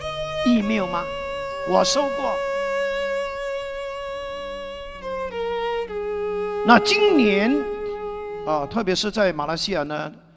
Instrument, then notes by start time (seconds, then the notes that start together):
violin
0.00 D#5
0.61 C#5
5.01 C5
5.30 A#4
5.87 G#4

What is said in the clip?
email 吗？我收过。那今年啊，特别是在马来西亚呢，